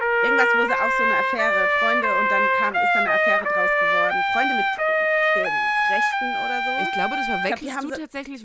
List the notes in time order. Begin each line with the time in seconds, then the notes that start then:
0.00 A#4
0.68 C5
1.37 D5
2.02 C5
2.73 F5
3.07 D#5
3.44 D5
4.09 G5
4.78 D#5
5.44 G#5
6.11 G5